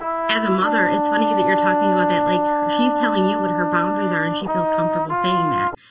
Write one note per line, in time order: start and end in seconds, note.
0.00 0.62 E4
0.62 4.44 D4
4.47 5.09 D#4
5.09 5.73 F4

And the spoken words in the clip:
As a mother, it's funny that you're talking about that. Like she's telling you what her boundaries are, and she feels comfortable saying that.